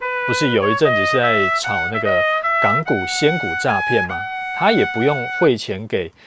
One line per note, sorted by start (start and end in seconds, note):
0.01 0.60 B4
0.60 0.81 C#5
0.84 1.22 D#5
1.22 1.62 E5
1.63 1.93 F#5
1.93 2.03 E5
2.04 2.42 D#5
2.42 2.83 E5
2.85 3.67 F#5
3.67 4.08 G#5
4.08 5.51 F#5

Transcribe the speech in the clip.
不是有一阵子是在炒那个港股仙股诈骗吗？他也不用汇钱给